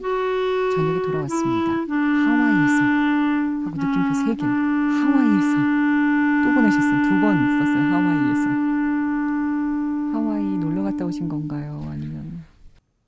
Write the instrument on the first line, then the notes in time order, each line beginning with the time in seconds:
clarinet
0.00 F#4
1.27 E4
1.86 D4
3.73 C#4
4.36 D4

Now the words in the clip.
저녁에 돌아왔습니다. 하와이에서. 하고 느낌표 3개. 하와이에서. 또 보내셨어요. 두 번 썼어요. 하와이에서. 하와이 놀러 갔다 오신 건가요? 아니면